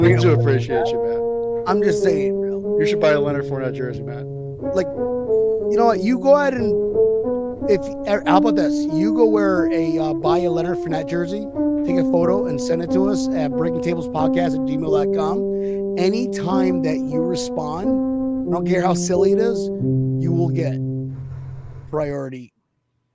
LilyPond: \new Staff \with { instrumentName = "tuba" } { \time 4/4 \tempo 4 = 91 ais,4 ais4. gis8 g4 | gis4 cis2 cis'8 b8 | a8 gis8 fis4 gis8 a8 b8 cis'8~ | cis'8 d'4 dis'4 e'4 f'8~ |
f'8 cis'4 d'8 c'8 b4 c'8~ | c'8 b4 c'4 g4.~ | g4 c'4 b4 c'4 | f4 g4 c2 | }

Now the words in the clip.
we do appreciate you, Matt. I'm just saying, bro. You should buy a Leonard Fournette jersey, Matt. Like, you know what? You go ahead and if er, how about this? You go wear a uh, buy a Leonard Fournette jersey, take a photo and send it to us at breaking tables podcast at gmail.com. Anytime that you respond, I don't care how silly it is, you will get priority.